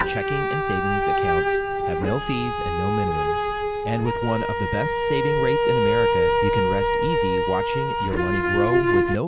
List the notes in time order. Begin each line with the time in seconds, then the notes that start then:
0.00 G4
2.04 G#4
4.05 A#4
8.16 F4